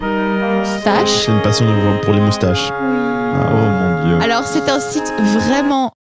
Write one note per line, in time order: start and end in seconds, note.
0.00 0.80 G3
0.00 0.39 D#4
0.00 0.82 A#4
0.00 2.46 D#5
0.39 0.80 A#3
0.80 1.21 G#3
0.80 1.23 C4
0.80 5.72 G#4
1.22 1.64 A#3
1.22 1.64 C#4
1.64 2.04 C4
1.64 2.05 D#4
2.04 2.45 G#3
2.04 2.47 C4
2.47 4.93 C#3
2.47 4.94 C#4
2.47 4.93 F5
4.93 5.72 C4
4.93 5.72 D#4
4.93 5.72 G#5